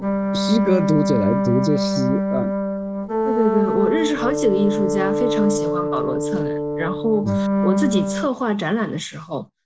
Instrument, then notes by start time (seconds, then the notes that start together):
bassoon
0.00 G3
3.08 A3
4.14 D3
7.24 G3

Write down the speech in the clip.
诗歌读者来读这诗啊。对对对，我认识好几个艺术家，非常喜欢保罗·策兰。然后我自己策划展览的时候，